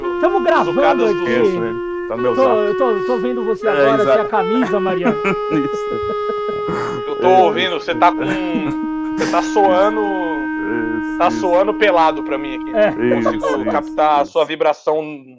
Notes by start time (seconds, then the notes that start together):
0.01 F4
2.14 F#4
3.59 G#4
4.32 A4
4.64 F#4
5.01 G#4
7.88 D#4